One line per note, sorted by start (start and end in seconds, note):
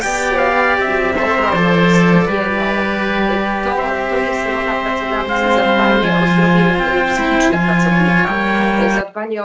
0.00 0.78 B3
0.00 1.12 G4
0.00 1.14 D5
0.00 0.38 G5
0.38 0.75 F5
0.78 1.53 C4
0.78 1.50 E5
1.14 1.34 A4
1.14 2.25 C5
1.34 1.53 A#4
1.50 2.27 F3
1.50 2.28 A4
1.50 3.75 D5
2.25 3.77 G3
2.25 5.28 G4
2.25 3.75 B4
3.77 5.25 C4
3.77 7.89 C5
3.77 5.27 E5
5.25 5.62 G#3
5.25 6.03 C4
5.25 6.02 F5
5.64 6.01 G3
6.01 6.76 F3
6.01 7.15 F4
6.01 6.77 G#5
6.77 7.52 C4
6.77 7.51 G5
7.15 7.53 E4
7.51 8.27 F3
7.51 8.27 F4
7.51 8.26 G#5
7.90 9.01 C#5
8.26 9.01 G3
8.26 9.01 A#3
8.26 9.01 G5